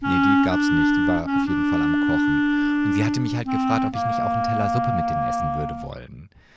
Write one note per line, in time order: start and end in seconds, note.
0.02 0.49 C#4
0.49 1.22 D4
1.23 1.45 C#4
1.45 3.42 D4
3.44 3.92 C4
3.92 5.88 A#3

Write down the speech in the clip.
Nee, die gab's nicht. Die war auf jeden Fall am Kochen. Und sie hatte mich halt gefragt, ob ich nicht auch einen Teller Suppe mit denen essen würde wollen.